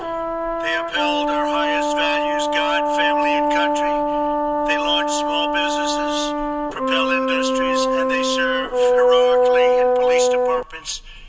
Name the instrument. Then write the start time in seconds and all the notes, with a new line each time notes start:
trombone
0.00 E4
0.94 D4
6.75 C4
8.68 B3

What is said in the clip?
They upheld our highest values God, family, and country. They launched small businesses, propel industries, and they serve heroically in police departments